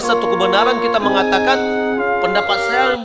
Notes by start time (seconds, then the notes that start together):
0.00 A#3 F4 A#4 C#5
0.98 C4 D#4 G#4 G#5
1.50 F#5
1.96 C#4 F4 F5
2.45 G4 A#4